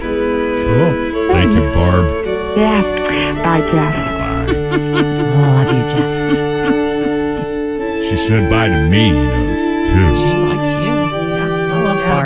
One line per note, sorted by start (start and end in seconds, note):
0.00 1.13 G#3
0.00 1.12 B3
0.00 2.22 E4
0.00 1.12 B4
1.12 2.78 A3
1.12 2.24 A3
1.12 2.24 C#5
2.24 3.08 F#3
2.24 3.35 F#4
2.24 3.34 D5
2.78 3.89 D4
3.09 3.36 D3
3.34 4.47 A3
3.34 3.62 A4
3.34 4.46 E5
3.62 3.88 G4
3.88 4.47 C#4
3.88 9.99 A4
4.46 6.68 D3
4.46 7.80 D4
4.46 7.78 F#5
6.68 7.77 D4
7.77 8.88 C#4
7.77 8.90 E4
7.77 8.34 A5
8.36 8.90 G5
8.90 9.46 D4
8.90 10.02 D4
8.90 11.12 A5
9.47 10.02 E4
10.02 11.14 D3
10.02 10.58 F4
10.02 11.68 D5
10.59 11.10 D4
11.10 12.22 E3
11.10 12.21 G4
11.10 12.22 G5
11.69 12.22 C#5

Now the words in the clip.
Cool. Thank you, Barb. Yeah. Bye, Jeff. Bye. Oh, love you, Jeff. she said bye to me, you know, too. She likes you. Yeah, I love doubt Barb.